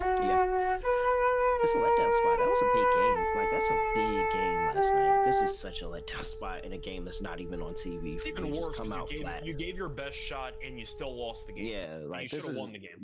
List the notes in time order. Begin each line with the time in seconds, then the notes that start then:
0.00 F#4
0.83 B4
1.58 A#4
2.37 B4
3.15 A4
4.73 G4
5.52 A4